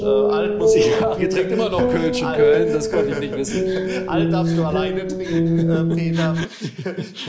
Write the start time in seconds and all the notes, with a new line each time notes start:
0.00 G#3
0.59 A3
1.16 F#3
1.78 B3
2.34 A3
2.91 G#3
3.53 F#3
4.10 E3
4.70 F#3
5.28 E3